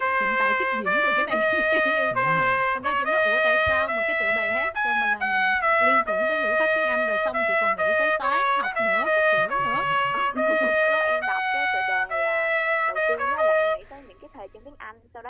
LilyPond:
\new Staff \with { instrumentName = "trumpet" } { \time 4/4 \tempo 4 = 139 c''2 d''4 dis''4~ | dis''4 c''4. cis''8 dis''4~ | dis''4 e''2 gis''4 | fis''4 e''4 dis''2~ |
dis''4 e''4 dis''4 cis''4 | fis''16 e''8. dis''4 cis''2 | dis''2 fis''2 | e''2 dis''8 cis''8 dis''4 | }